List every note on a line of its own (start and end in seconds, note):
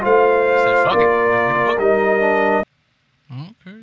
0.00 0.91 A3
0.00 1.74 F4
0.00 0.90 C5
0.00 0.91 F5
0.91 1.78 A#3
0.91 2.63 A#4
0.91 1.78 D5
1.78 2.63 G3
1.78 2.20 D#4
1.78 2.63 D#5
2.20 2.63 D4